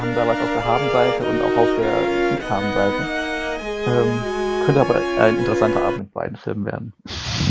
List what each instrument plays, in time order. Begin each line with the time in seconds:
0.00 cello D4, violin A#4 F5, viola A#4
0.60 cello A#3, viola G#4, violin D5
1.20 cello D#4, viola F#4, violin A#4 D#5
1.76 cello C#4, viola F4
1.82 violin F5
2.40 cello B3, viola D#4, violin D#5 F#5
3.02 cello A#3
3.58 cello G#3, viola G#4, violin G#5
4.21 viola F#4
4.78 cello C#4, viola F4, violin C#5
5.39 violin B4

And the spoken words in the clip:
haben da was auf der Haben-Seite und auch auf der Nicht-Haben-Seite. Ähm, könnte aber ein interessanter Abend mit beiden Filmen werden.